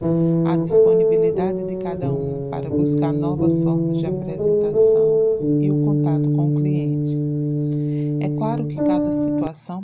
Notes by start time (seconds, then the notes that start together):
0.01 E3
0.70 A3
1.34 F#3
2.02 C#3
2.70 D3
3.38 E3
4.05 F#3
4.38 G#3
4.73 A3
5.39 D3
8.77 D4